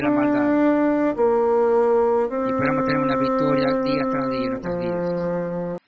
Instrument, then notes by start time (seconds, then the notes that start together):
bassoon
0.00 D4
1.16 A#3
2.29 C4
4.62 F3